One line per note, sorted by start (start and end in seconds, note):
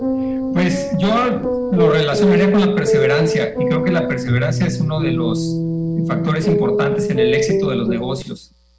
0.00 0.70 C4
0.70 1.41 C#4
1.42 1.75 B3
1.75 2.10 A3
2.12 2.83 G#3
2.83 3.54 A3
3.55 4.26 B3
4.28 4.97 B2
4.97 6.40 E3
6.42 7.13 G#3
7.14 7.47 A3
7.47 7.83 G3
7.86 8.21 F#3